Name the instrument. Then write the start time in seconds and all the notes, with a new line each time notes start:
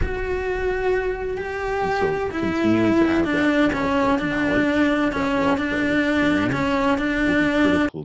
cello
0.02 F#4
1.37 G4
2.31 E4
3.24 D4
3.72 C#4
4.18 D4
5.12 C#4
5.57 D4
6.52 C#4
6.97 D4